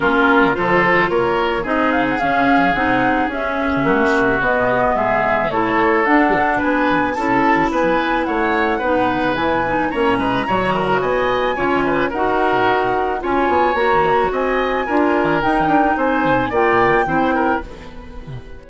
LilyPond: <<
  \new Staff \with { instrumentName = "flute" } { \time 4/4 \tempo 4 = 109 ais'4 c''4 cis''4 dis''8 f''16 fis''16 | f''4 fis''4 e''2 | dis''4 e''4 cis''4 fis''4 | gis''4 a''4 gis''4 fis''4~ |
fis''4 gis''4 ais''2 | gis''2 fis''2 | gis''4 ais''4 gis''2 | g''4 gis''4 g''2 | }
  \new Staff \with { instrumentName = "oboe" } { \time 4/4 f'4 a'4 ais'4 gis'4~ | gis'2. fis'4~ | fis'4 gis'4 a'2 | b'4 a'4 b'4 cis''4 |
b'2 cis''8 b'8 cis''8 ais'8 | dis''4 cis''8 b'8 ais'2 | cis''2 dis''4 ais'4~ | ais'4 c''4 d''4 c''8 ais'8 | }
  \new Staff \with { instrumentName = "clarinet" } { \time 4/4 cis'4 f'2 dis'4 | cis'4 dis'4 cis'2 | b2 e'4 d'4~ | d'4 e'2. |
dis'4 e'8 dis'8 cis'4 fis'4~ | fis'4 f'4 fis'2 | f'4 fis'2 f'4 | dis'2 f'4 e'4 | }
  \new Staff \with { instrumentName = "bassoon" } { \time 4/4 ais4 f4 ais4 c'4 | cis'4 c'4 cis'4 ais4 | b4 gis4 a4 d'4 | b4 cis'4 b4 a4 |
b4 e4 ais8 gis8 fis4 | b4 cis'4 dis'2 | cis'8 b8 ais4 c'4 d'4 | dis'8 d'8 c'4 ais4 c'4 | }
>>